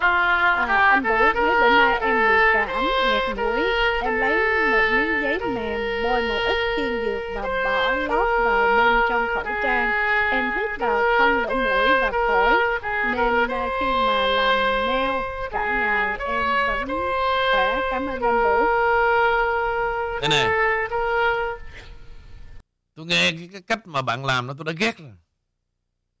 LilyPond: \new Staff \with { instrumentName = "oboe" } { \time 4/4 \tempo 4 = 89 f'4 g'8 a'8 ais'4 a'4 | c''4 ais'4 a'2 | ais'2. c''4 | ais'2 gis'2 |
ais'4 c''4 ais'4 gis'8 ais'8 | c''2. gis'4 | cis''4 c''2 ais'4~ | ais'2 a'4 ais'4 | }